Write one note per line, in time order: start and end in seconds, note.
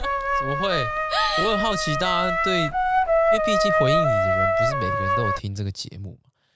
0.02 0.68 C#5
0.68 2.03 D#5
2.03 2.70 E5
2.72 3.05 F#5
3.06 3.37 E5
3.37 4.03 D#5
4.03 4.70 E5
4.70 5.37 C#5